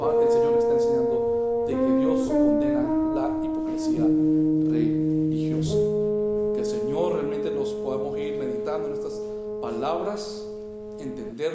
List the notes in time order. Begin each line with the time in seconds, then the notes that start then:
0.01 A#3
1.71 C4
2.28 D4
2.83 D#4
3.94 D#3
5.68 G#3